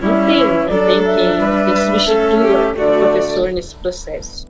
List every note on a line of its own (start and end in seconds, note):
0.00 0.35 G3
0.00 0.69 C#4
0.00 0.69 E4
0.00 0.67 E5
0.35 0.68 E3
0.67 1.37 F#3
0.67 2.07 D4
0.67 1.38 A4
0.67 1.02 D5
1.04 2.75 E5
1.38 2.05 G3
1.38 2.05 B4
2.05 2.74 A3
2.05 2.74 C#4
2.05 2.40 A4
2.41 2.76 G4
2.74 3.47 D3
2.74 3.43 A3
2.74 3.45 F#4
2.74 3.44 D5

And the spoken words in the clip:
Não tem, não tem quem, quem substitua o professor nesse processo.